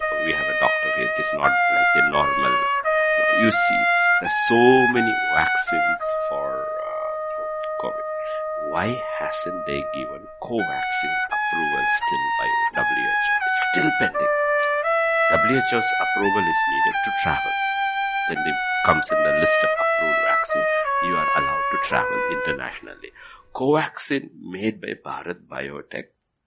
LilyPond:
\new Staff \with { instrumentName = "trumpet" } { \time 4/4 \tempo 4 = 85 dis''2 f''4 cis''4 | dis''4 f''4 gis''4 fis''4 | f''8 dis''2.~ dis''8~ | dis''2. fis''4 |
gis''4 ais''4 gis''4 fis''4 | d''4 e''4 fis''4 a''4 | g''2 fis''4 dis''4 | e''4 dis''8 cis''4. b'4 | }